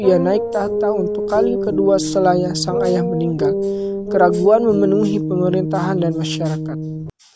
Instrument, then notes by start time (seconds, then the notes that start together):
tuba
0.02 C4
0.32 A#3
0.65 G#3
1.34 G3
1.68 D#3
2.69 A#3
3.38 G3
4.05 G#3
4.68 D#3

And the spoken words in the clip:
ia naik tahta untuk kali kedua setelah sang ayah meninggal. Keraguan memenuhi pemerintahan dan masyarakat.